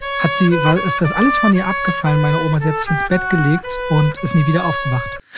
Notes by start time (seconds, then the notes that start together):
0.00 C#5
0.51 B4
0.75 C#5
1.04 D5
1.54 C#5
2.04 B4
2.60 A4
2.85 G4
3.09 F#4
3.63 B4
4.15 C#5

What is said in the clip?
hat sie, war, ist das alles von ihr abgefallen, meine Oma. Sie hat sich ins Bett gelegt und ist nie wieder aufgewacht.